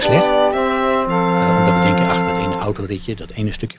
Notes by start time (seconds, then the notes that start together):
0.00 B3 D4 G4 D5
0.52 C4 E5
1.06 F3 A4 F5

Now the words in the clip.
slecht. Eh, omdat we denken, ach, dat ene autoritje, dat ene stukje